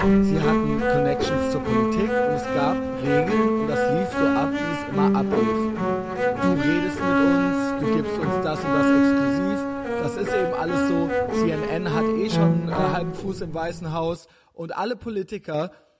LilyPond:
\new Staff \with { instrumentName = "double bass" } { \time 4/4 \tempo 4 = 146 g4 a4 b4 c'4 | a4 b4 c'4. b8 | a4 b4 cis'4 d'4 | g4 a4 fis4 b8 cis'8 |
d'4 cis'2 a8 gis8 | fis4 cis'2. | ais4 b4 cis'4 b8 a8 | gis4 a4 e4 fis4 | }